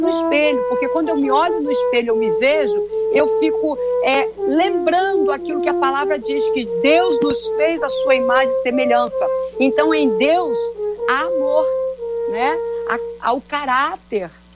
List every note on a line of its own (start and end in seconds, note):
0.01 0.41 E4
0.41 1.03 B4
1.03 1.22 A4
1.22 1.43 G#4
1.46 1.64 A4
1.64 2.05 B4
2.07 2.48 A4
2.50 2.89 G#4
2.89 3.71 A4
3.74 4.12 B4
4.12 4.33 A4
4.37 4.55 G4
4.55 4.97 F4
4.97 5.37 G4
5.37 5.97 F4
5.97 6.18 G4
6.21 6.62 A4
6.62 7.42 A#4
7.42 7.73 A4
7.76 7.85 A#4
7.85 8.67 C5
8.70 9.10 D5
9.10 9.52 C5
9.53 10.34 A4
10.34 10.75 A#4
10.75 10.96 G#4
10.97 11.17 A#4
11.17 11.98 C5
11.98 13.22 A#4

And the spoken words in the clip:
no espelho, porque quando eu me olho no espelho, eu me vejo, eu fico é, lembrando aquilo que a palavra diz, que Deus nos fez a sua imagem e semelhança. Então, em Deus, há amor, né? há, há o caráter,